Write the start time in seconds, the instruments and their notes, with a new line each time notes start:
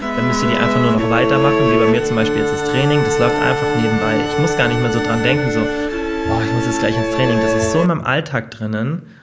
0.00 cello G#3, viola B3, violin B4 E5
0.97 cello A3, viola E4, violin A4 C#5
1.94 cello D3, viola D4, violin F#5
4.95 cello D4
5.89 cello C#4, viola E4, violin A5
6.89 cello A3, violin C#5